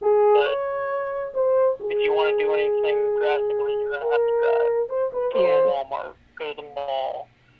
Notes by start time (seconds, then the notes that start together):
0.01 G#4
0.44 C#5
1.33 C5
1.80 G#4
4.00 A#4
4.89 C5
5.13 B4
5.32 C5